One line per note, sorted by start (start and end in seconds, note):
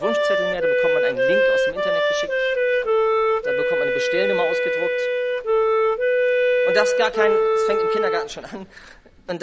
0.00 0.57 D5
0.58 1.15 B4
1.15 1.72 C5
1.75 2.28 D5
2.28 2.55 C5
2.55 2.84 B4
2.85 3.42 A4
3.43 5.43 B4
5.44 5.97 A4
5.97 7.12 B4
7.14 8.28 A4